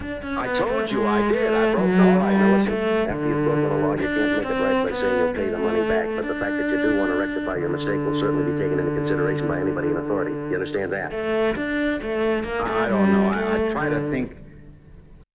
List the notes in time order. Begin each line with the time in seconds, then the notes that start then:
0.00 D4
0.22 C#4
0.44 B3
0.68 A3
0.89 G#3
1.34 A3
1.77 F#3
2.20 G3
2.68 A3
3.08 D3
4.01 D4
4.43 C4
4.89 B3
5.36 A3
6.22 D4
7.55 D3
11.10 A3
11.55 D4
12.02 A3
12.43 A#3
12.67 A3
12.88 G3
13.34 A3
13.76 D3